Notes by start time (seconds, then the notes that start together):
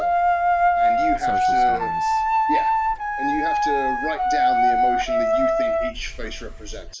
0.00 F5
1.18 F#5
1.79 A5
2.98 G#5
4.15 F#5
5.05 E5